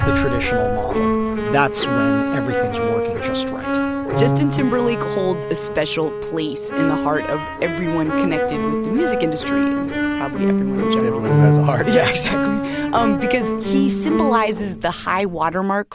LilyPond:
\new Staff \with { instrumentName = "double bass" } { \time 4/4 \tempo 4 = 132 cis'4 b4 a4 gis4 | cis'4. b8 ais4 c'4 | cis'4 cis4 gis2~ | gis2~ gis8. cis'4 dis'16~ |
dis'8. e'8 dis'8 cis'8 b8 a4 b16~ | b8. cis'4 d'4 g4 a16~ | a8. d4~ d16 b4 cis'4 | d'8 cis'8 b8 a8 g4 a4 | }